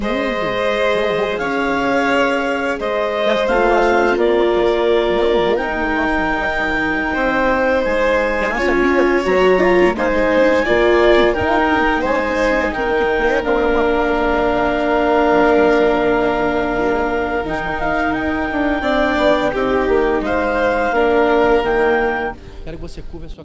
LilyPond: <<
  \new Staff \with { instrumentName = "clarinet" } { \time 4/4 \tempo 4 = 86 dis''2 f''2 | dis''4 f''4 d''2 | g''2.~ g''16 gis''8.~ | gis''4~ gis''16 ais''4 gis''4.~ gis''16~ |
gis''16 g''4 gis''4 g''4 f''8.~ | f''1~ | f''4 g''8 f''8 g''2~ | g''4 f''2 g''4 | }
  \new Staff \with { instrumentName = "violin" } { \time 4/4 c''2 cis''2 | c''2 ais'2~ | ais'2~ ais'16 c''4.~ c''16~ | c''16 cis''2 c''4 d''8.~ |
d''16 ais'4 c''4 ais'4.~ ais'16~ | ais'1~ | ais'2. d''4 | g'4 c''4 ais'2 | }
  \new Staff \with { instrumentName = "viola" } { \time 4/4 gis'1~ | gis'4 f'2. | dis'1~ | dis'16 f'4 fis'8 f'8 dis'4 f'8.~ |
f'16 dis'2. d'8.~ | d'1~ | d'4 dis'2 d'4 | dis'2 d'4 ais4 | }
  \new Staff \with { instrumentName = "bassoon" } { \time 4/4 gis2 cis'2 | gis4 a4 ais2 | dis'2~ dis'16 c'4 gis8.~ | gis16 cis'4 fis4 gis4 ais8.~ |
ais16 dis'4 gis4 dis4 ais8.~ | ais1~ | ais4 dis'4. d'8 c'8 b8 | c'8 ais8 gis4 ais4 dis4 | }
>>